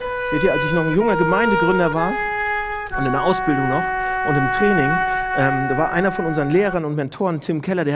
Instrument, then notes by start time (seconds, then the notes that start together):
oboe
0.00 B4
0.99 A#4
1.96 G#4
2.90 F#4